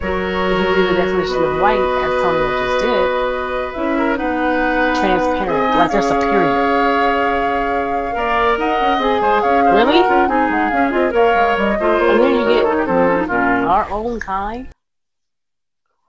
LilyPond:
<<
  \new Staff \with { instrumentName = "flute" } { \time 4/4 \tempo 4 = 140 cis''2. dis''4~ | dis''1~ | dis''8. e''4 fis''2~ fis''16~ | fis''8. gis''4 f''2~ f''16~ |
f''1 | fis''4 gis''4 f''4 fis''4 | gis''8 fis''8 f''8 dis''8 f''4 dis''4 | cis''2 c''4 ais'4 | }
  \new Staff \with { instrumentName = "oboe" } { \time 4/4 ais'2. b'4~ | b'1~ | b'4~ b'16 ais'8 b'2~ b'16~ | b'8. dis''4 cis''2~ cis''16~ |
cis''2. d''4 | dis''4. c''8 cis''8 c''8 ais'4 | gis'2 cis''4. c''8~ | c''8 ais'4 a'16 g'16 a'4 f'4 | }
  \new Staff \with { instrumentName = "clarinet" } { \time 4/4 fis'1~ | fis'1~ | fis'8. e'4 dis'2~ dis'16~ | dis'8. gis'8 dis'8 gis'2~ gis'16~ |
gis'2. ais'4~ | ais'4 gis'2 fis'8 f'8 | dis'4 cis'8 f'8 ais'4. f'8~ | f'4 fis'8 dis'8 c'8 cis'16 dis'16 cis'4 | }
  \new Staff \with { instrumentName = "bassoon" } { \time 4/4 fis2. b4~ | b1~ | b8. cis'4 b2~ b16~ | b8. c'4 cis'2~ cis'16~ |
cis'2. ais4 | dis'8 cis'8 c'8 gis8 cis'4 dis'8 cis'8 | c'8 gis8 cis'8 c'8 ais8 gis8 g8 a8 | ais4 dis4 f4 ais,4 | }
>>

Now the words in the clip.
if you read the definition of white, as Tonio just did, transparent, like they're superior. Really? And then you get our own kind,